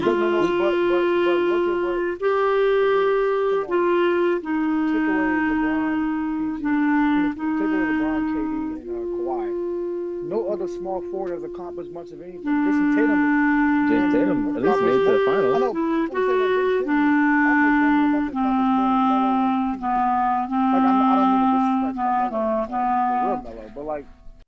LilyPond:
\new Staff \with { instrumentName = "clarinet" } { \time 4/4 \tempo 4 = 82 f'2. g'4~ | g'4 f'4 dis'2~ | dis'4 d'4 dis'2 | f'1~ |
f'4 d'2. | g'4. e'8 fis'4 d'4~ | d'4 c'2 b4 | c'2 b8 a8 b4 | }